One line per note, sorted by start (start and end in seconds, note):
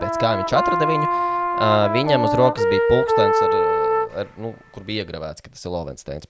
0.00 0.51 E4
0.54 1.81 F4
1.81 2.05 E4
2.05 2.56 D4
2.56 3.07 A#4
3.07 4.08 A4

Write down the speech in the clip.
Pēc kā viņš atrada viņu, uh, viņam uz rokas bija pulkstenis, ar, ar, nu, kur bija iegravēts, ka tas ir Lovensteins.